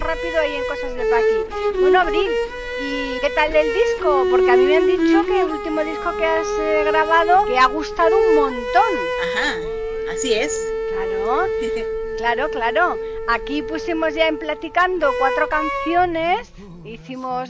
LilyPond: \new Staff \with { instrumentName = "viola" } { \time 4/4 \tempo 4 = 120 b'2 a'4 gis'8 fis'8 | gis'8 ais'8 b'2 ais'4 | fis'2 e'8 fis'8 gis'4~ | gis'1 |
a'4 b'2 a'4~ | a'1~ | a'1~ | a'2 b'4 cis''4 | }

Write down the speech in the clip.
rápido ahí en Cosas de Paqui. Bueno, Abril, ¿Y qué tal el disco? Porque a mí me han dicho que el último disco que has eh, grabado que ha gustado un montón. Ajá. Así es. Claro, claro, claro. Aquí pusimos ya en Platicando cuatro canciones. Hicimos